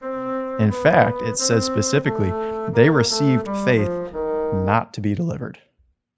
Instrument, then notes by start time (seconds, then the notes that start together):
bassoon
0.01 C4
0.68 B3
1.38 C4
2.04 A3
2.73 A#3
3.10 A3
3.44 G3
3.75 F3
4.12 D#3